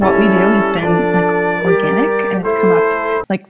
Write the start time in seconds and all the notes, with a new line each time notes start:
0.00 G3 C#4 E4 A4
0.79 F3 D4 A4 D5
1.58 G3 A#4
1.65 G4
2.43 A3 E4 A4 C5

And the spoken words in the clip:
what we do has been like organic, and it's come up like